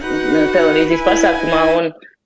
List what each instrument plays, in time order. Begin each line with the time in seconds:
0.00 cello D#4, viola F#4, violin B4 F#5
0.89 cello E4, viola E4, violin G#5
1.37 viola D#4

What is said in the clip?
televīzijas pasākumā, un